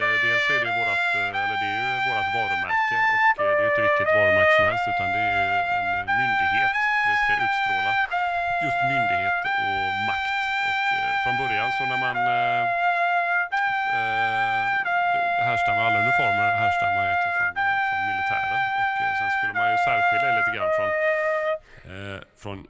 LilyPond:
\new Staff \with { instrumentName = "trumpet" } { \time 4/4 \tempo 4 = 89 d''4 f''4 g''2 | a''4 d''4 dis''4 f''4~ | f''4 g''4 gis''4 g''4 | f''2 g''2~ |
g''2 f''2 | g''2 f''2~ | f''2 g''2~ | g''4 f''4. dis''4. | }